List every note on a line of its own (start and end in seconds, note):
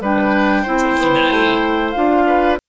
0.00 0.65 G3
0.00 0.65 D4
0.00 0.62 B4
0.00 1.91 G5
0.62 0.97 C4
0.62 1.94 E4
0.62 2.24 C5
0.97 1.30 B3
1.30 1.94 A3
1.91 2.59 D4
1.91 2.58 F4
1.91 2.55 F5
2.26 2.58 B4